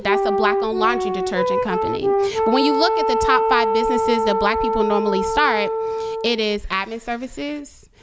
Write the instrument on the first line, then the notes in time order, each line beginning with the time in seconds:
saxophone
0.00 G4
0.67 F#4
1.33 B4
1.66 A4
1.98 G4
2.31 A4